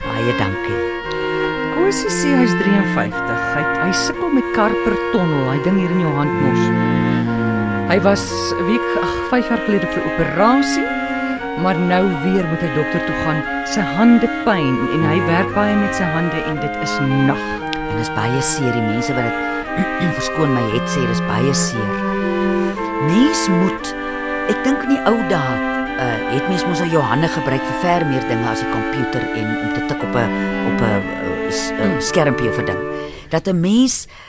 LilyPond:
<<
  \new Staff \with { instrumentName = "trumpet" } { \time 4/4 \tempo 4 = 58 cis''4 c''2 ais'4 | cis''4 c''2 ais'4 | cis''4 dis''4 f''4 fis''4 | dis''4 f''4 cis''4 dis''4 |
f''8 g''16 gis''16 g''4 f''4 dis''4 | d''2 c''4 d''4 | e''4 g''4 a''4 g''4 | fis''4 e''2 d''4 | }
  \new Staff \with { instrumentName = "oboe" } { \time 4/4 c''8 ais'4. a'4 f'4 | ais'2 a'4 f'4 | ais'4. gis'4. ais'4 | gis'2 ais'8 gis'8 g'4 |
c''4 ais'4. gis'8 g'8 c''8~ | c''4 b'4 a'4 g'4~ | g'2~ g'8 e'8 a'4~ | a'4 b'4 a'2 | }
  \new Staff \with { instrumentName = "viola" } { \time 4/4 cis'8 f'8 fis'8 c'8 f'8 dis'8 cis'4 | f'4 fis'4 f'8 dis'8 cis'4 | f'4 dis'4 cis'8 c'8 cis'4 | dis'4 cis'8 dis'8 f'4 dis'4~ |
dis'2 d'4 dis'8 g'8 | gis'4 g'8 f'8 e'4 d'4 | c'4 d'4 dis'4 e'4~ | e'8 d'4 cis'16 b16 cis'4 fis'4 | }
  \new Staff \with { instrumentName = "cello" } { \time 4/4 ais4 dis4 f4 ais,4 | ais4 dis4 f4 ais,4 | ais4 c'4 cis'4 ais4 | c'4 cis'4 ais4 c'8 ais8 |
gis4 dis4 ais4 c'4 | f4 g4 a4 b4 | c'4 b4 c'4 cis'4 | d'4 g4 a4 d4 | }
>>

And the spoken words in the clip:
Baie dankie. Kosie sê hy's 53. Hy hy sukkel met Karper tonnel, hy ding hier in jou hand mos. Mm. Hy was 'n week ag 5 jaar gelede vir operasie. Maar nou weer moet hy dokter toe gaan. Sy hande pyn en hy werk baie met sy hande en dit is nag. En dis baie seer. Die mense wat dit verskoon my het sê dis baie seer. Mens moet ek dink in die ou dae uh het mens mos nou jou hande gebruik vir ver meer dinge as die komputer en om te tik op 'n op 'n uh, s- uh, mm. skermpie of 'n ding. Dat 'n mens